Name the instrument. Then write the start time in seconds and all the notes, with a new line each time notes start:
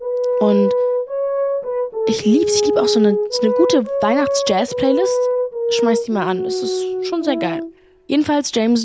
horn
0.00 B4
1.07 C#5
1.63 B4
1.92 A4
2.20 G#4
3.30 B4
3.83 C#5
4.68 B4
5.52 A#4
6.11 F#4
7.17 E4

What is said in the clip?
Und ich lieb's. Ich liebe auch so eine, so eine gute Weihnachts-Jazz-Playlist. Schmeiß die mal an. Das ist schon sehr geil. Jedenfalls, James'